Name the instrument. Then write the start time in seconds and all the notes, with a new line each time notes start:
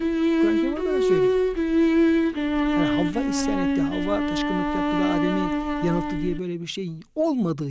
viola
0.00 E4
0.76 F#4
1.55 E4
2.34 D4
3.13 C#4
3.91 D4